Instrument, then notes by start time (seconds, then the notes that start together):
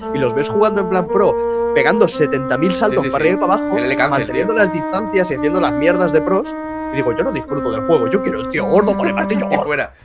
bassoon
0.00 A3
1.07 A#3
2.10 C4
3.21 D4
4.28 D#4
5.34 D4
6.43 D#4
7.47 C4
8.56 G3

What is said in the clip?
Y los ves jugando en plan pro, pegando 70.000 saltos sí, para arriba y para abajo, El manteniendo tío. las distancias y haciendo las mierdas de pros. Y digo, yo no disfruto del juego, yo quiero el tío gordo con el martillo gordo. fuera.